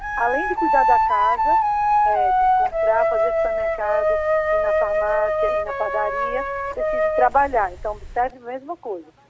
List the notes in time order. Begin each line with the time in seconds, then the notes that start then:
0.00 G#5
0.55 A5
1.08 B5
1.36 A5
1.61 G#5
2.14 F#5
2.71 E5
3.78 D#5
5.66 C#5
6.76 D#5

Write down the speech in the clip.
além de cuidar da casa, é, de comprar, fazer supermercado, ir na farmácia, ir na padaria, precisa trabalhar. Então, observe a mesma coisa.